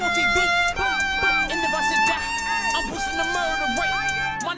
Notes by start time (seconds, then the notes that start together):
0.00 F5
0.75 G5
1.49 A5
2.16 A#5
2.94 G5